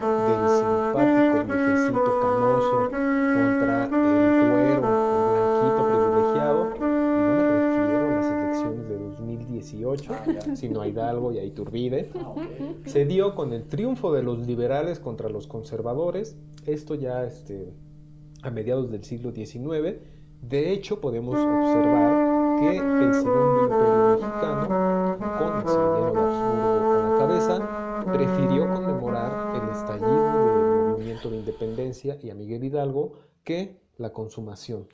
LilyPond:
\new Staff \with { instrumentName = "bassoon" } { \time 4/4 \tempo 4 = 62 a4 d'8 cis'8 b4 cis'4 | d'4 a2 d'4~ | d'4 d2.~ | d1~ |
d1~ | d2 d'4. cis'8 | b8 a8 gis8 fis8 gis8 e8 a4~ | a8 gis8 fis4 gis4 a4 | }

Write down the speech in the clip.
del simpático viejecito canoso contra el güero, el blanquito privilegiado, y no me refiero a las elecciones de 2018, ah, sino a Hidalgo y a Iturbide, ah, se dio con el triunfo de los liberales contra los conservadores, esto ya este, a mediados del siglo XIX, de hecho, podemos observar que el segundo imperio mexicano, con Maximiliano de Habsburgo a la cabeza, prefirió conmemorar el estallido del movimiento de independencia y a Miguel Hidalgo que la consumación